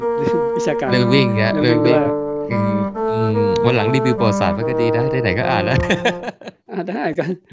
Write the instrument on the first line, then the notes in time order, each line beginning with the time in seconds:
bassoon
0.00 A#3
0.85 G3
1.66 D3
2.48 G3
2.94 A3
3.33 A#3
3.75 A3
4.16 G3
4.58 D#3
5.39 F3